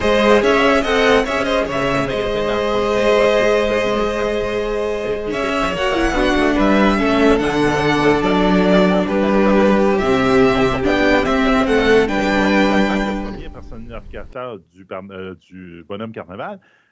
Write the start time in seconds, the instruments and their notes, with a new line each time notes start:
0.00 cello G#3, viola G#4, violin C5 D#5
0.41 cello C#4, violin C#5 E5
0.81 cello C4, viola A4, violin D#5 F#5
1.24 cello C#4, viola G#4, violin C#5 E5
1.44 violin C5 D#5
1.66 cello C#3, violin C#5 E5
2.07 cello G#3, violin C5 D#5
5.30 cello C#4, violin C#5 E5
5.71 cello A#3, viola F#4, violin F#5
5.94 viola E4
6.12 cello B3, viola D4, violin F#4
6.35 cello A3
6.55 cello G3, violin B4 E5
6.98 cello A3, viola C#4, violin A4
7.39 cello D3, viola D4, violin F#5
8.22 cello F#3, violin D5
9.06 cello G3, violin G4 B4
9.98 cello C3, viola C4, violin E5
10.83 cello B3, viola D4, violin G5
11.24 viola C4, cello C4, violin E5
11.66 cello A3, violin A4 F#5
12.07 cello G3, viola D4, violin B4 G5